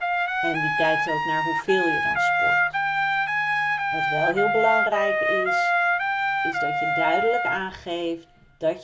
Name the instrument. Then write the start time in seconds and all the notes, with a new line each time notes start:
trumpet
0.00 F5
0.27 F#5
0.54 G#5
1.07 A#5
1.67 G#5
2.15 F5
2.73 G5
3.27 G#5
3.78 G5
4.36 F5
4.92 D#5
5.45 F5
5.99 G5
6.53 F5